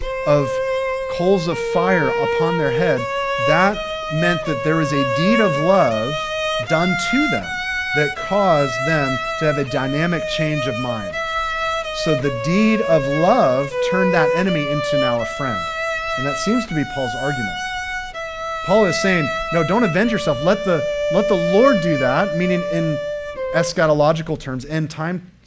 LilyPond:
\new Staff \with { instrumentName = "violin" } { \time 4/4 \tempo 4 = 81 c''2 ais'2 | cis''4 dis''4 cis''2 | dis''4 f''4 fis''4 e''4~ | e''4 dis''2 e''4 |
dis''8 cis''2 b'4 d''8~ | d''8 e''2 fis''4.~ | fis''8 e''2~ e''8 d''4~ | d''2.~ d''8 c''8 | }